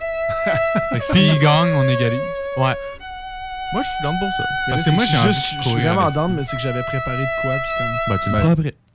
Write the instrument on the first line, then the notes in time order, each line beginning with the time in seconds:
violin
0.00 E5
0.99 C#5
2.99 F#5
6.47 E5